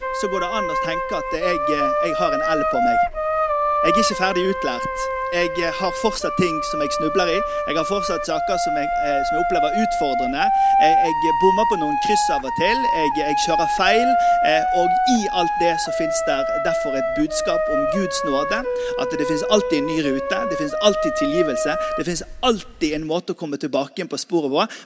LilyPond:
\new Staff \with { instrumentName = "flute" } { \time 4/4 \tempo 4 = 87 c''2 d''4 dis''4 | f''8 dis''8 d''4 c''2~ | c''4 d''2. | f''2. g''4 |
ais''4 gis''4 ais''4 gis''4 | f''4 fis''4 gis''4 e''4~ | e''4 dis''4 cis''4 b'4~ | b'4 cis''4 dis''2 | }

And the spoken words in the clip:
så går det an å tenke at jeg, jeg har en L på meg. Jeg er ikke ferdig utlært. Jeg eh, har fortsatt ting som jeg snubler i. Jeg har fortsatt saker som jeg, eh, som jeg opplever utfordrende. Jeg, jeg bommer på noen kryss av og til. Jeg, jeg kjører feil. Eh, og i alt det så fins det derfor et budskap om Guds nåde. At det fins alltid en ny rute. Det fins alltid tilgivelse. Det fins alltid en måte å komme tilbake igjen på sporet vårt.